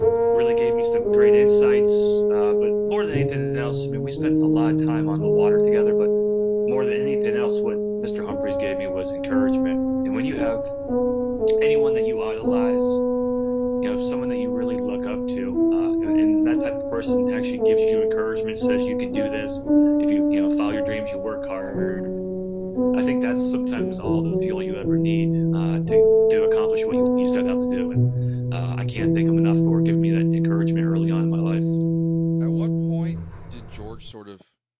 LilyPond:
\new Staff \with { instrumentName = "tuba" } { \time 4/4 \tempo 4 = 58 ais4 gis2 cis4 | dis4 gis2. | cis'4 c'4 cis'8 b8 a4 | b2. e'8 dis'8 |
cis'8 b8 a4 b8 cis'8 d'4 | cis'4 fis4 b4 fis16 e16 fis8 | e4 a4 b4 b,4 | e1 | }